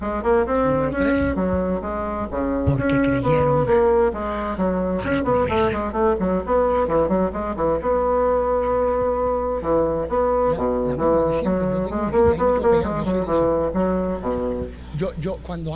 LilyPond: \new Staff \with { instrumentName = "bassoon" } { \time 4/4 \tempo 4 = 131 gis8 ais8 c'4 cis'4 fis4 | gis4 cis4 cis'4 b4 | ais4 gis4 fis4 cis'8 b8 | a8 gis8 a8 fis8 b4 e8 fis8 |
gis8 e8 b2.~ | b4 e4 b4 b,4 | e4 fis4 gis8 ais8 b8 ais8 | gis8 fis8 e4 fis4 b,4 | }